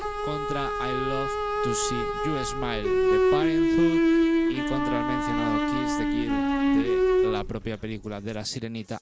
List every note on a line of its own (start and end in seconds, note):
0.00 2.84 G#4
2.84 3.40 F#4
3.40 4.54 E4
4.55 6.26 D4
6.27 6.84 C#4
6.84 7.41 F#4